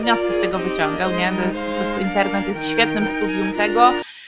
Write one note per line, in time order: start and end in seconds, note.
0.00 0.51 A#3
0.00 0.54 F4
0.00 0.25 A#4
0.00 0.52 D5
0.28 0.53 G#4
0.52 0.78 C4
0.52 0.79 D#4
0.52 1.00 G4
0.52 1.52 D#5
0.79 1.04 A#3
0.79 1.00 D4
1.00 1.28 G#3
1.00 2.01 D#4
1.00 1.25 C5
1.28 1.53 G3
1.28 1.51 A#4
1.51 2.04 G#3
1.51 2.02 C5
1.51 2.54 F5
2.04 2.54 A#3
2.04 2.54 D4
2.04 4.02 A#4
2.54 3.04 D#3
2.54 3.53 D#4
2.54 3.27 G5
3.09 3.55 D#4
3.27 3.52 G#5
3.53 4.02 D4
3.53 4.02 F4
3.53 4.02 A#5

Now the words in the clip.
wnioski z tego wyciągał. Nie? To jest po prostu internet, jest świetnym studium tego